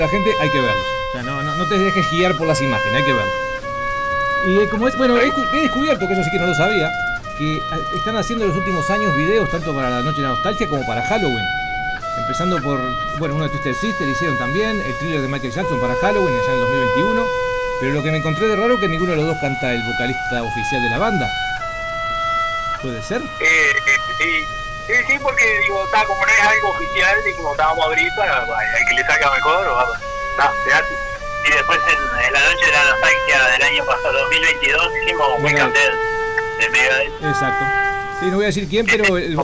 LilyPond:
\new Staff \with { instrumentName = "oboe" } { \time 4/4 \tempo 4 = 50 c''4 dis''4 c''4 cis''4 | dis''4 f''4 dis''4 cis''4 | dis''4 fis''4 e''8 dis''8 cis''4~ | cis''4 b'2 dis''4 |
fis''4 gis''8 fis''8 e''4 dis''4~ | dis''4 cis''2 fis''4 | f''4 cis''4 d''4 c''4 | b'4 a'2 g'4 | }